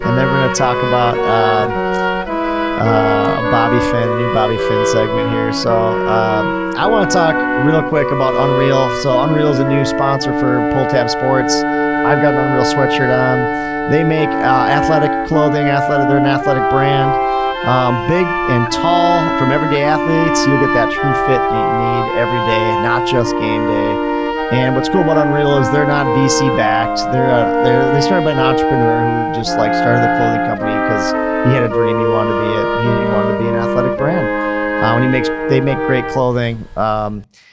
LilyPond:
<<
  \new Staff \with { instrumentName = "flute" } { \time 4/4 \tempo 4 = 53 cis''4 fis''4 e''4 d''4 | cis''2 b'4 d''4 | e''4 fis''2.~ | fis''8 g''4 f''4 g''4 a''8~ |
a''2~ a''8 g''4 a''8~ | a''8 ais''4 g''2 f''8~ | f''4 g''4 f''4 dis''4 | d''4 dis''8 d''8 c''4 ais'4 | }
  \new Staff \with { instrumentName = "oboe" } { \time 4/4 ais'8 b'8 cis''8 ais'8 b'8 cis''4 b'8~ | b'4 ais'4 fis'4 b'4~ | b'8 a'2.~ a'8~ | a'2~ a'8 g'8 c''4 |
d''8 e''4 d''4. c''4~ | c''8 ais'2 c''4. | ais'2 gis'4 g'8 a'8 | ais'2 gis'4. g'8 | }
  \new Staff \with { instrumentName = "clarinet" } { \time 4/4 fis'2 e'8 cis'8 d'8 fis'8 | g'8 cis'8 fis'8 e'8 d'4 fis'4 | e'4 d'2.~ | d'8 e'4 d'4 g'4 f'8~ |
f'8 e'4 f'4 g'4 f'8~ | f'4. dis'2~ dis'8 | d'4 dis'4 d'4 dis'4 | f'4 g'8 f'8 dis'2 | }
  \new Staff \with { instrumentName = "bassoon" } { \time 4/4 fis8 gis8 ais8 fis8 gis8 ais8 b4 | e4 fis4 b,4 b4 | cis'4 d'4 d2~ | d8 cis'4 d'4 e'4 f'8~ |
f'8 cis'4 d'4 e'4 f'8~ | f'8 d'4 dis'8 d'8 c'8 ais8 gis8 | ais4 dis4 f4 c'4 | ais8 gis8 g4 gis4 dis4 | }
>>